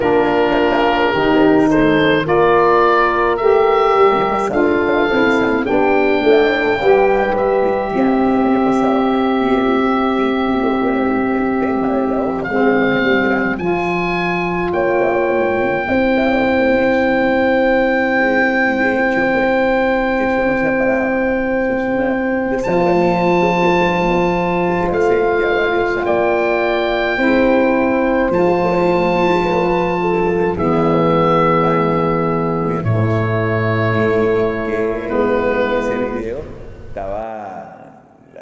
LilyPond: <<
  \new Staff \with { instrumentName = "oboe" } { \time 4/4 \tempo 4 = 53 ais'4. c''8 d''4 e''4 | f''4 g''4. e''4.~ | e''2. f''4 | gis''4 g''2.~ |
g''1 | a''2 f''4 g''4~ | g''4 a''2 e''4~ | e''4 cis''2 b'4 | }
  \new Staff \with { instrumentName = "horn" } { \time 4/4 f'4 g'8 a'8 ais'2 | a'4 g'8 a'8 b'4 c''4~ | c''1~ | c''4 cis''4 c''2~ |
c''1~ | c''2. d''4 | c''2 b'8 a'8 gis'4~ | gis'4 e'2. | }
  \new Staff \with { instrumentName = "saxophone" } { \time 4/4 d'4 dis'4 f'4 g'4 | f'8 e'8 d'4 g'2~ | g'2. c'4 | f'2 e'2~ |
e'1 | f'1 | e'4 f'2 b4~ | b4 a2 b4 | }
  \new Staff \with { instrumentName = "tuba" } { \time 4/4 ais4 dis4 ais4 a8 g8 | d'8 c'8 b8 a8 g4 c'4~ | c'2. gis8 g8 | f4 ais4 c'2~ |
c'1 | f2 a4 ais4 | c'4 f2 e4~ | e4 a,4 a4 gis4 | }
>>